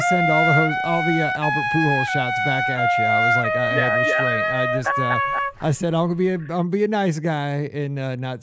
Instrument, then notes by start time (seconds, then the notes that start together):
trumpet
0.00 F5
0.68 F#5
1.40 G#5
2.08 F#5
2.76 F5
3.43 D#5
4.84 C#5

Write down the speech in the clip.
send all the hose, all the uh, Albert Pujols shots back at you. I was like, I Yeah, had yeah. restraint. I just, uh, I said, I'm gonna be, a, I'm gonna be a nice guy and uh, not